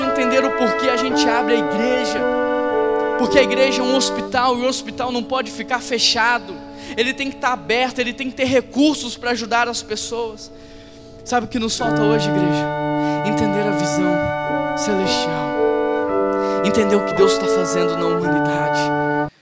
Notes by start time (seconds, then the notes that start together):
0.00 C#4 E4 A4 E5
1.08 D4 F#5
1.61 C#4
2.16 B3 B4
2.70 A3
3.24 G3 E5
4.29 A3 C#4 A4
11.79 D3 D4 F#5
13.93 D4
14.49 C#4
15.00 B3 B4
15.54 A3
16.08 G3 E5
17.15 A3 C#4 A4
18.21 D3 D4 F#5